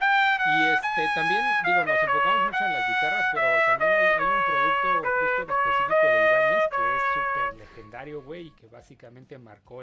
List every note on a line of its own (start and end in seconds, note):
0.00 0.38 G5
0.38 0.81 F#5
0.82 1.63 G#5
1.63 1.85 F5
1.86 2.07 D#5
2.07 2.49 C#5
2.52 3.35 F#5
3.35 3.77 E5
3.79 4.18 D#5
4.18 5.03 C#5
5.03 5.46 B4
5.48 5.89 C#5
5.89 6.71 D#5
6.71 7.55 C#5